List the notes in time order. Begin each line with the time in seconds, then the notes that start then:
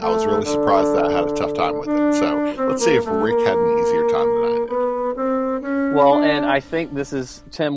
0.00 A3
0.43 D3
1.85 D4
2.56 C4
2.79 A#3
3.04 A3
3.27 A#3
4.67 B3
5.16 C4
5.61 C#4
6.09 D4